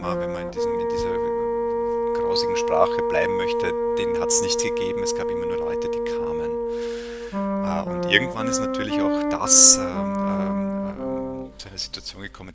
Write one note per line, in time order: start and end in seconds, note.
0.00 0.52 F3
0.54 7.31 A#3
7.31 7.83 G3
7.83 8.35 F3
8.35 8.87 C4
8.87 9.39 D4
9.42 9.92 C4
9.92 10.94 G3
10.94 11.46 C3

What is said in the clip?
man, wenn man in, diesem, in dieser grausigen Sprache bleiben möchte, den hat es nicht gegeben. Es gab immer nur Leute, die kamen. Äh, und irgendwann ist natürlich auch das ähm, ähm, ähm, zu einer Situation gekommen,